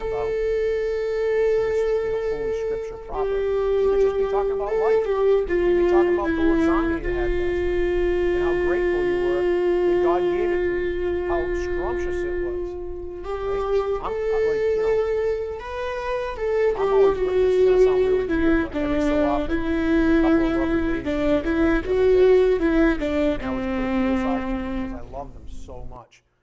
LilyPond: \new Staff \with { instrumentName = "viola" } { \time 4/4 \tempo 4 = 77 a'1 | g'2 a'8 g'8 f'4 | e'4 f'2.~ | f'1~ |
f'4 g'4 a'2 | b'4 a'8 g'8 fis'4. e'8 | d'4 e'2 d'8 e'8 | fis'4 e'8 d'8 c'2 | }